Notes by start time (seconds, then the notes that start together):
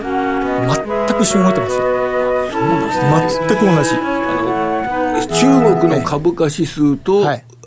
0.00 A#3 C#4 F#4 F#5
0.42 B3 D#5
0.65 A#3
0.83 G#3 G#4 B4 E5
1.25 A#3 F#4 C#5
1.67 B3 B4 D#5
2.49 C#4 E4 A4 A5
2.88 B3 D#4 B4
3.32 E4 G#5
3.81 D#4
4.02 C#4 C#5
4.24 B3
4.42 A3 F#5
4.85 B3 D#4 B4
5.10 A4
5.26 E3 B3 G#4 E5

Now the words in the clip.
全く一緒に動いてますよ。あそうなんですね。全く同じ。あの中国の株価指数と、はい、